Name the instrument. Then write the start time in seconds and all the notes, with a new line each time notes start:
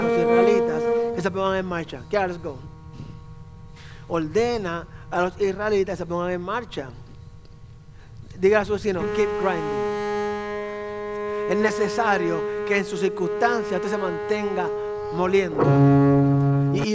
double bass
0.00 A#3
1.19 D#3
8.98 G#3
15.62 C#3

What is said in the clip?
a los israelitas que se pongan en marcha. ¿Qué let's go. Ordena a los israelitas que se pongan en marcha. Diga a su vecino, keep grinding. Es necesario que en sus circunstancias usted se mantenga moliendo. Y,